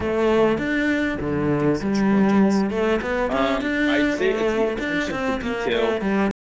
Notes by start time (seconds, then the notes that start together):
0.00 A3
0.58 D4
1.20 D3
1.80 G3
2.70 A3
3.01 B3
3.32 C#4
3.61 D4
4.17 A3
4.79 D4
5.10 C4
5.41 A#3
5.72 A3
6.01 G3